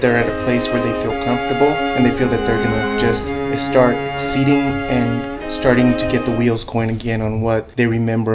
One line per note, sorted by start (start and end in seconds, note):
0.00 1.07 C4
0.00 1.09 D#4
0.00 6.45 G#4
0.00 1.09 D#5
1.09 2.15 C#4
1.09 2.19 C#4
1.09 2.15 F5
2.15 3.23 G#3
2.15 3.23 C4
2.15 3.23 F#5
3.23 4.30 C#3
3.23 5.38 C#4
3.23 5.40 F5
4.30 5.37 C#4
5.38 6.49 C4
5.38 6.46 D#4
5.38 6.47 D#5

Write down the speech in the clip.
they're at a place where they feel comfortable and they feel that they're going to just start exceeding and starting to get the wheels going again on what they remember